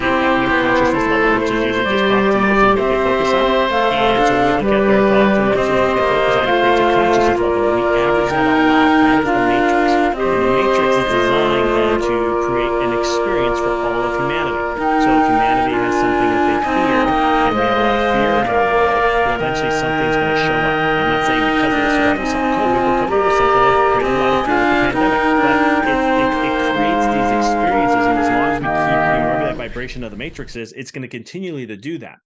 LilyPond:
<<
  \new Staff \with { instrumentName = "flute" } { \time 4/4 \tempo 4 = 65 c''2 d''4 e''4 | f''4 d''4 dis''4 f''4 | d''4 g''4 f''4 dis''4~ | dis''4 d''2. |
g''4 gis''4. g''8 f''4~ | f''4 g''2. | gis''4 ais''4 gis''4 g''4~ | g''4 f''2 dis''4 | }
  \new Staff \with { instrumentName = "oboe" } { \time 4/4 g'4 a'8 c''4 d''8 c''4~ | c''4 b'4 c''2 | ais'2. c''4~ | c''4 ais'2.~ |
ais'2 dis''2 | d''4 dis''2.~ | dis''4 d''4 dis''8 f''8 ais'4 | c''2 ais'8 gis'8 g'4 | }
  \new Staff \with { instrumentName = "clarinet" } { \time 4/4 e'2 g'2 | a'4 g'2 f'4~ | f'4 dis'4 f'4 g'4 | f'1 |
dis'4 f'4 dis'4 c''4 | ais'1 | dis'8 f'8 g'4. f'8 dis'4~ | dis'2 d'4 ais4 | }
  \new Staff \with { instrumentName = "cello" } { \time 4/4 c'8 b8 a4 g4 c'4 | a8 d'8 g4 c'8 ais8 a4 | ais4 dis'4 d'4 c'4 | a4 ais2. |
dis'4 d'4 c'8 ais8 gis4 | ais4 dis2 dis'8 d'8 | c'4 ais4 c'8 d'8 dis'8 d'8 | c'8 ais8 gis4 ais4 dis4 | }
>>